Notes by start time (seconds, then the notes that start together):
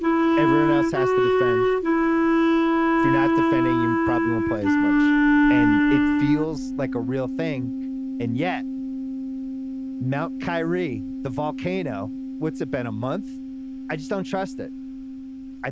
0.00 E4
0.91 F#4
1.82 E4
4.62 D4
6.44 C4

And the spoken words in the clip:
Everyone else has to defend. If you're not defending, you probably won't play as much. And it feels like a real thing. And yet, Mount Kyrie, the volcano, what's it been, a month? I just don't trust it. I